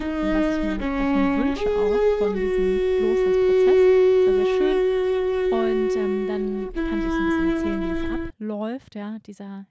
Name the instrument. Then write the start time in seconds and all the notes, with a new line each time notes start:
viola
0.00 D#4
0.79 C#4
1.56 G#4
2.34 F#4
6.75 E4